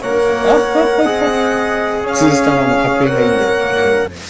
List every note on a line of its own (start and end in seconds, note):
0.00 1.03 A#3
0.00 1.04 A#4
0.00 0.99 C#5
0.00 2.06 F#5
0.99 2.04 C4
0.99 3.07 G#4
0.99 2.00 D#5
2.03 3.06 C#4
2.03 4.06 C#5
2.03 3.06 F5
3.06 3.57 C4
3.06 4.08 A#4
3.06 4.07 F#5
3.57 4.08 A#3